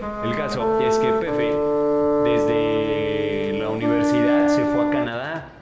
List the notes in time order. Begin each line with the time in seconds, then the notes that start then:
0.00 G#3
0.58 A3
1.25 D3
3.79 D4